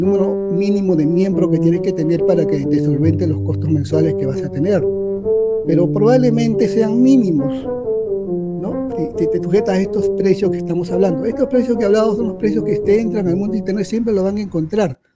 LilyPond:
\new Staff \with { instrumentName = "tuba" } { \time 4/4 \tempo 4 = 138 g2 fis4 e4 | fis4 g4 d4 g,4~ | g,4 g4 fis4 g4 | a4 d2 g4~ |
g4 c'8 b8 a8 g8 f4 | c'8 ais8 a8 f8 ais8 gis8 g4 | f4 ais8 c'8 cis'8 c'8 ais8 gis8 | fis8 dis8 gis8 fis8 f8 cis8 fis4 | }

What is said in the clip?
número mínimo de miembros que tienes que tener para que te solvente los costos mensuales que vas a tener? Pero probablemente sean mínimos, ¿no? Te, te sujetas a estos precios que estamos hablando. Estos precios que he hablado son los precios que te entran al mundo Internet, siempre lo van a encontrar,